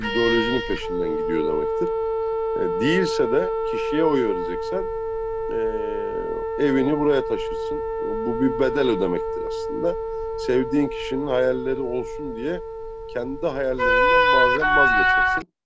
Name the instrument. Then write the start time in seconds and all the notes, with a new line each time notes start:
oboe
0.02 A#4
0.80 A4
13.78 B4
14.59 F#4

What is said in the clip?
ideolojinin peşinden gidiyor demektir. E, değilse de kişiye oy vereceksen e, evini buraya taşırsın. Bu bir bedel ödemektir aslında. Sevdiğin kişinin hayalleri olsun diye kendi hayallerinden bazen vazgeçersin.